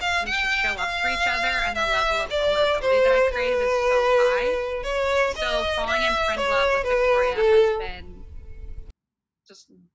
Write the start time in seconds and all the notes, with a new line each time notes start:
0.00 F5
0.25 G5
0.77 F5
1.74 E5
2.30 D5
2.81 C5
3.31 B4
4.83 C#5
5.36 D#5
5.87 E5
6.36 C#5
6.83 B4
7.35 A4